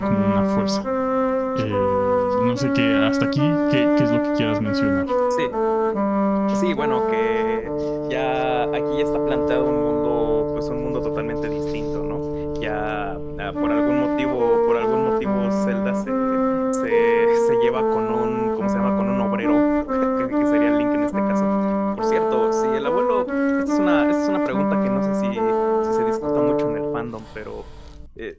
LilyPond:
\new Staff \with { instrumentName = "bassoon" } { \time 4/4 \tempo 4 = 71 g4 c'4 b4 cis'4 | d'4. cis'8 b8 a8 g4 | a4 d2.~ | d1 |
d'4 ais8 a8 g4 c'4 | ais4 a4 g4 d'8 c'8 | d'4 g4 a4 b8 cis'8 | d'4 g4 a4 d4 | }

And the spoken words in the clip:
como una fuerza. Eh, no sé qué, hasta aquí, ¿qué, es lo que quieras mencionar? Sí. Sí, bueno, que ya aquí ya está planteado un mundo, pues un mundo totalmente distinto, ¿no? Ya ah, por algún motivo, por algún motivo Zelda se, se, lleva con un, ¿cómo se llama? Con un obrero, que, sería Link en este caso. Por cierto, si el abuelo, esta es una, esta es una pregunta que no sé si, si se discuta mucho en el fandom, pero eh,